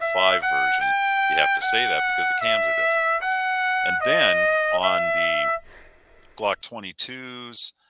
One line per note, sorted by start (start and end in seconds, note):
0.00 0.40 E5
0.41 0.80 F#5
0.80 1.60 G5
1.61 2.40 F#5
2.40 3.20 E5
3.21 4.00 F#5
4.00 4.80 D#5
4.82 5.62 E5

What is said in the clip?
5 version, you have to say that because the cams are different. And then on the Glock 22s